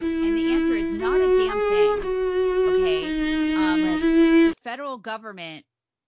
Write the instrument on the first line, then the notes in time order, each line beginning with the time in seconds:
viola
0.01 E4
0.99 F#4
1.48 G#4
2.02 F#4
3.02 D#4
4.01 E4